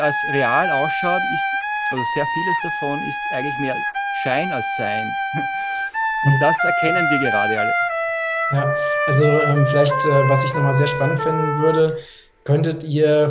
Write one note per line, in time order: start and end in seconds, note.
0.00 0.63 G#5
0.63 1.61 G5
1.61 1.94 G#5
1.96 2.60 A#5
2.60 3.92 G#5
3.94 5.91 G5
5.93 6.58 A5
6.58 7.24 F5
7.24 7.57 G5
7.57 7.89 F5
7.89 8.55 E5
8.57 9.20 D5
9.20 9.53 E5
9.55 9.88 D5
9.89 10.53 C5
10.53 11.18 B4
11.18 11.84 A4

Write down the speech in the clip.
als real ausschaut, ist, oder sehr vieles davon ist eigentlich mehr Schein als Sein. Und mhm. das erkennen wir gerade alle. Ja, also ähm, vielleicht, äh, was ich nochmal sehr spannend finden würde, könntet ihr